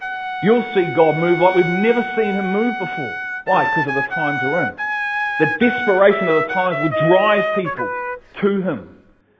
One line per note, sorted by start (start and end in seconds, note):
0.00 3.45 F#5
3.46 3.87 A5
3.87 4.08 G#5
4.09 4.74 F#5
4.77 5.60 G#5
5.60 6.03 F#5
6.09 6.48 E5
6.48 6.70 F#5
6.70 6.91 E5
6.91 7.64 D#5
7.64 7.75 C#5
7.77 8.20 B4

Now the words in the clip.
You'll see God move like we've never seen Him move before. Why? Because of the times we're in. The desperation of the times will drive people to Him.